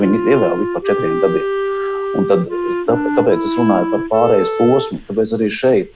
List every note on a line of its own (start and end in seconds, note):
0.00 0.81 F4
0.81 2.45 G4
2.47 2.86 F4
2.86 3.27 D4
3.27 4.09 E4
4.10 4.92 A4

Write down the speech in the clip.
viņi ievēl ik pa četriem gadiem. Un tad, tā, kāpēc es runāju par pārējais posmu? Tāpēc arī šeit